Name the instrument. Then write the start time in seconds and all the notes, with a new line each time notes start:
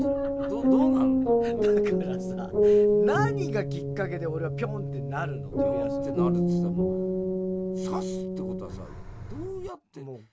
tuba
0.00 C#4
0.62 C4
1.25 A#3
1.57 G#3
1.89 F#3
2.53 G#3
3.14 C#3
5.56 C#4
6.15 F3
6.76 F#3